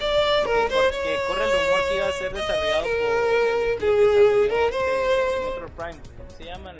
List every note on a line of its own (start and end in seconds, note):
0.00 0.45 D5
0.45 0.69 A#4
0.69 0.91 C5
0.91 2.33 C#5
2.35 2.82 D#5
2.83 3.78 A#4
3.80 4.49 G#4
4.49 4.71 A#4
4.71 5.65 C5